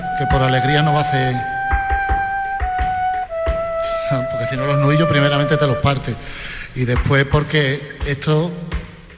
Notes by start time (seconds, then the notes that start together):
0.00 F#5
1.31 G5
2.60 F#5
3.28 E5
4.55 D5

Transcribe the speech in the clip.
Que por alegría no va a hacer. Porque si no los nudillos primeramente te los partes. Y después porque esto